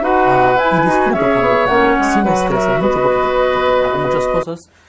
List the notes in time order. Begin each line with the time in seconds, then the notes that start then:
0.00 D#4 F#4 B4 F#5
0.55 E4 G#5
0.84 D#4 F#4
1.12 C#4 G#4 C#5 E5
1.40 B3
1.66 A#3 C#4 F#5
1.99 G#3
2.24 F#3 F#4 B4
2.50 A#4 E5
2.78 B3 B4 D#5